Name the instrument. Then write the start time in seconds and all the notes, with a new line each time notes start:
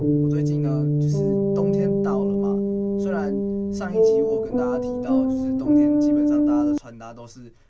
tuba
0.00 D3
1.12 G3
3.92 A3
4.51 B3
5.06 C4
5.65 D4